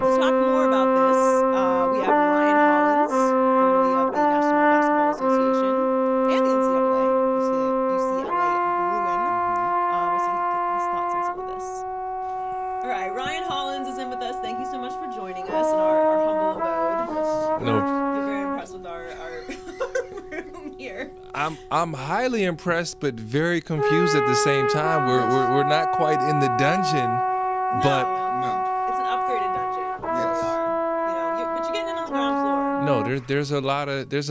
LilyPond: \new Staff \with { instrumentName = "trombone" } { \time 4/4 \tempo 4 = 58 c'2 d'4 c'4 | d'4 c'2. | f'2. fis'4~ | fis'2. dis'4 |
e'8 dis'8 cis'4 fis'2~ | fis'2. gis'4 | fis'1~ | fis'4 e'2 cis'4 | }